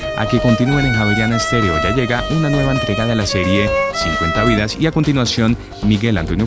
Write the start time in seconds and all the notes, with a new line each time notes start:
0.00 D#5
0.65 F#5
1.30 E5
1.96 D#5
3.28 C#5
3.93 E5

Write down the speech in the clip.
a que continúen en Javeriana Estéreo. Ya llega una nueva entrega de la serie 50 vidas y a continuación Miguel Antonio